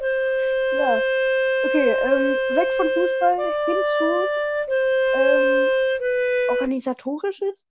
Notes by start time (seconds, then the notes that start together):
0.00 C5
3.37 D5
4.67 C5
6.00 B4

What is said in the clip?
ja. Okay, ähm, weg von Fußball hin zu ähm, organisatorisches?